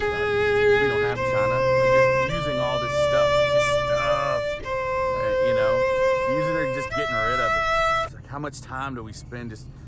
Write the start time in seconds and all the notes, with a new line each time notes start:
0.00 G#4
1.15 C5
2.29 D5
4.64 C5
6.90 E5